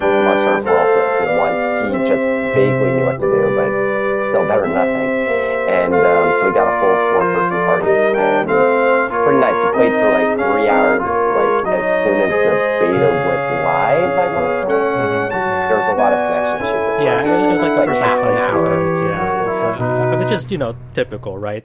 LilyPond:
<<
  \new Staff \with { instrumentName = "trumpet" } { \time 4/4 \tempo 4 = 94 g''4 f''2 e''4~ | e''4 d''2~ d''16 e''8.~ | e''4~ e''16 f''4 d''4 c''8 d''16~ | d''16 dis''8 g''8 f''4 cis''4 dis''8.~ |
dis''16 f''4 cis''4 dis''4.~ dis''16~ | dis''16 f''2~ f''8. fis''4 | a''4 gis''2 fis''4 | e''8 d''8 cis''2 b'4 | }
  \new Staff \with { instrumentName = "horn" } { \time 4/4 b'4 c''4 d''4 c''4~ | c''4 b'2~ b'16 c''8.~ | c''2~ c''16 ais'4. a'16~ | a'16 ais'4 c''4 ais'4. gis'16~ |
gis'4~ gis'16 ais'4 cis''4 c''8.~ | c''16 cis''2.~ cis''8.~ | cis''4 d''4 a'2 | b'2 ais'4 fis'4 | }
  \new Staff \with { instrumentName = "trombone" } { \time 4/4 d'4 a'4 g'2~ | g'1~ | g'4~ g'16 f'2~ f'8.~ | f'16 dis'8 d'8 c'4 f'4 dis'8.~ |
dis'16 cis'8 dis'8 f'4 dis'4 gis'8.~ | gis'2. cis'4 | fis'2 e'4 d'8 e'8 | fis'4 g'4 fis'8 e'8 dis'4 | }
  \new Staff \with { instrumentName = "tuba" } { \time 4/4 g4 a4 b4 c'4 | c4 g2~ g16 c'8.~ | c'16 ais4 a4 ais4 f8.~ | f16 g4 a4 ais4 c'8.~ |
c'16 cis'8 c'8 ais8 gis8 fis4 gis8.~ | gis16 cis4.~ cis16 cis'8 b8 a8 gis8 | fis4 b4 cis'4 d'4 | b4 e4 fis4 b,4 | }
>>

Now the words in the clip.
Monster Hunter 4 Ultimate with me once, he just vaguely knew what to do, but still better than nothing. And um, so we got a full four person party, and it's pretty nice. We played for like three hours, like as soon as the beta went live. I want to say hmm Yeah. there was a lot of connection issues at Yeah, first. it, it was like the first like half 20, 25 hour. minutes. Yeah, It's, Yeah. uh, it's just you know typical, right?